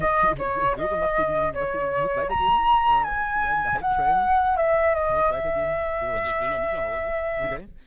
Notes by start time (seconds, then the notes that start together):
0.00 D#5
0.38 C#5
0.77 D#5
1.53 C#5
2.29 A#5
3.03 G#5
3.81 F#5
4.56 E5
4.94 D#5
5.31 E5